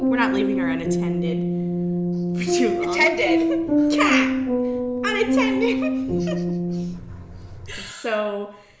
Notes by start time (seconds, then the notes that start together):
0.00 C4
0.84 F3
2.46 F4
3.25 E4
3.67 D4
4.08 C4
4.46 B3
5.27 C4
6.08 F3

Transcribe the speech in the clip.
We're not leaving her unattended for too long. Attended. Cat. Unattended. so,